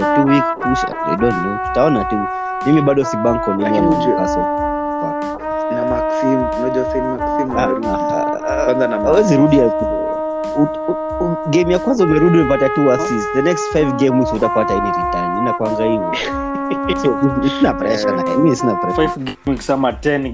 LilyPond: \new Staff \with { instrumentName = "trombone" } { \time 4/4 \tempo 4 = 100 d'8 e'8 fis'8 e'8 fis'2~ | fis'4 e'4 d'2~ | d'4 dis'2. | d'8 c'8 d'4 dis'2~ |
dis'1 | gis'2. cis'8 dis'8 | f'2 dis'4 cis'4~ | cis'2 c'4 f'4 | }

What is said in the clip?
a two week push I don't know. Tutaona tu. Mimi bado si banko on Lakini anyone wa na maxim unajua saini maxim Ah, amerudi ah, ah, kwanza na awezi rudi game ya kwanza umerudi umepata two assist the next five game weeks utapata any return. Inakwanga hivyo. So sina pressure Eh. na mimi sina pressure. Five game weeks ama 10